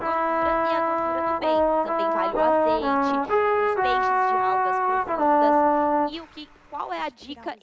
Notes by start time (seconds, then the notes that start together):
0.00 E4
1.42 D#4
1.87 E4
2.35 D#4
2.81 C#4
3.29 G#4
3.76 F#4
5.07 E4
5.18 D4